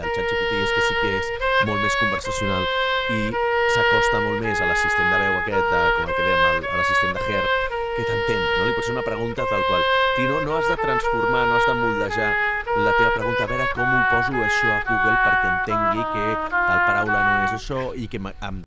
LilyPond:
\new Staff \with { instrumentName = "oboe" } { \time 4/4 \tempo 4 = 109 ais'2~ ais'8 c''8 cis''4 | c''2 ais'2 | gis'2 ais'4 c''4 | cis''4 c''4 ais'2~ |
ais'4 c''2 ais'8 a'8 | ais'2 gis'4 ais'4 | b'8 cis''8 fis'4 gis'4 fis'4~ | fis'8 e'8 dis'4 f'4 fis'4 | }